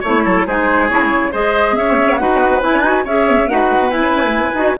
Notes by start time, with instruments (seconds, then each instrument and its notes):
0.00 bassoon A3, clarinet E4, oboe C#5, flute C#5
0.24 bassoon F#3, oboe A4
0.46 bassoon G#3, clarinet D#4, oboe G#4, flute C5
0.88 bassoon C#3, clarinet E4, flute C#5
1.31 bassoon G#3, clarinet G#4, oboe C5, flute D#5
1.75 bassoon C#4, oboe C#5, flute E5
2.17 bassoon D#4, clarinet F#4, oboe B4, flute F#5
2.62 clarinet E4, bassoon E4, flute G#5
2.82 bassoon D#4, clarinet F#4
3.04 bassoon C#4, clarinet G#4, oboe C#5, flute E5
3.48 bassoon D#4, clarinet F#4, oboe B4, flute F#5
3.90 bassoon E4, clarinet E4, flute G#5
4.53 bassoon D#4, clarinet F#4